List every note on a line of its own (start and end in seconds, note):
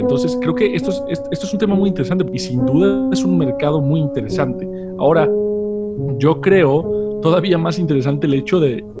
0.00 0.81 B3
0.81 1.66 C#4
1.70 2.56 F#3
2.58 3.41 C4
3.41 4.27 C#4
4.29 5.13 F#3
5.13 5.97 G#3
5.97 6.82 C#3
6.82 8.96 G#3